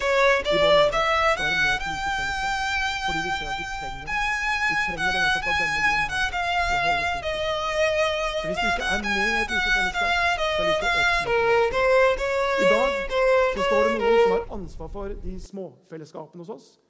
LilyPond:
\new Staff \with { instrumentName = "violin" } { \time 4/4 \tempo 4 = 133 cis''4 d''4 e''4 fis''4 | g''1~ | g''4 gis''2 fis''4 | gis''4. fis''8 f''2 |
dis''2. f''8 fis''8 | gis''4 fis''4 f''4 dis''4 | f''4 ais'4 c''4 cis''4~ | cis''4 c''4 cis''4 ais'4 | }